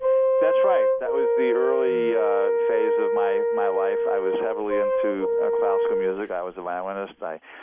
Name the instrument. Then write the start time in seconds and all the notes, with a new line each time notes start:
horn
0.00 C5
1.04 A#4
4.67 C5
5.19 A#4